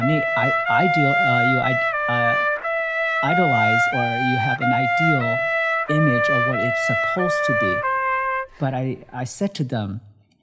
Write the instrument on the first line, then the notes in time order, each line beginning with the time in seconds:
trumpet
0.00 E5
0.65 F5
1.63 E5
1.92 D5
2.63 E5
3.28 F5
3.92 G5
4.60 F5
5.20 E5
5.87 D5
6.52 E5
7.18 D5
7.83 C5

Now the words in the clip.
I ideal uh, you uh, idolize or you have an ideal image of what it's supposed to be. But I, I said to them,